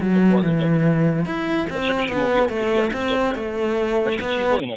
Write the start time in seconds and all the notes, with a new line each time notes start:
0.00 F#3
0.42 E3
1.25 E4
1.69 C4
2.08 B3
2.48 A3
2.93 C4
3.35 A3
4.20 B3